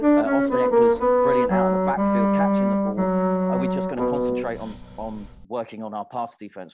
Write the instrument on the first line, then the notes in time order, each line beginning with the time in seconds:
bassoon
0.00 D4
0.24 C#4
0.49 B3
0.70 A#3
0.99 B3
1.49 F#3
1.96 G3
2.96 F#3
3.96 B2